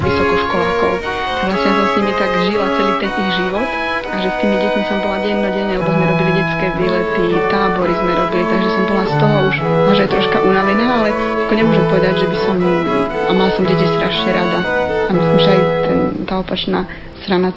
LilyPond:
<<
  \new Staff \with { instrumentName = "oboe" } { \time 4/4 \tempo 4 = 119 cis''2 fis''4 e''4 | dis''4 e''4 fis''4 gis''4 | fis''2.~ fis''8 gis''8~ | gis''4. cis''4 d''4 e''8~ |
e''8 cis''4. fis''4 e''4 | d''2 cis''4 b'4~ | b'4 e''4 fis''4 e''4 | fis''2 e''2 | }
  \new Staff \with { instrumentName = "violin" } { \time 4/4 gis'4 ais'4. c''8 cis''4 | c''4 cis''4 b'2~ | b'1~ | b'4. a'2 b'8~ |
b'8 a'2~ a'8 gis'4 | a'4 b'4. a'4. | gis'8 a'8 b'8 gis'8 a'4 gis'4 | cis''4 b'8 a'8 gis'2 | }
  \new Staff \with { instrumentName = "trombone" } { \time 4/4 f'2 fis'4 gis'4~ | gis'2 fis'4 e'4 | dis'2.~ dis'8 e'8~ | e'2~ e'8 fis'4 e'8~ |
e'2 d'8 cis'8 b4 | fis'4 e'2.~ | e'4 b8 e'4 dis'8 e'4~ | e'4 dis'4 b2 | }
  \new Staff \with { instrumentName = "double bass" } { \time 4/4 cis'4 ais4 dis'4 cis'4 | gis4 cis'4 dis'4 e'4 | b2.~ b8 e8~ | e4. a8 gis8 fis4 gis8~ |
gis8 a4. d4 e4 | fis4 gis4 a4 e4~ | e8 fis8 gis8 cis'8 b4 e4 | a4 b4 e2 | }
>>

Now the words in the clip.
vysokoškolákov. Tak vlastne ja som s nimi tak žila celý ten ich život a že s tými deťmi som bola dennodenne, lebo sme robili detské výlety, tábory sme robili, takže som bola z toho už aj troška unavená, ale ako nemôžem povedať, že by som, a mala som deti strašne rada. A myslím, že aj ten, tá opačná strana